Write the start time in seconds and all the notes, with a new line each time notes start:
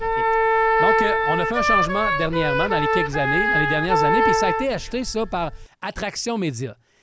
0.00 A4
1.54 D5
1.88 C#5
2.32 B4
2.68 A4
3.12 G#4
3.89 A4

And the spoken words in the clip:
là. Donc, euh, on a fait un changement dernièrement, dans les quelques années, dans les dernières années, puis ça a été acheté, ça, par Attraction Média.